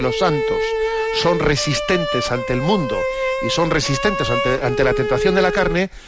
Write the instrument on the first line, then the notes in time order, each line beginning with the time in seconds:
violin
0.00 A4
1.55 D5
2.33 C5
3.81 C#5
4.60 G#4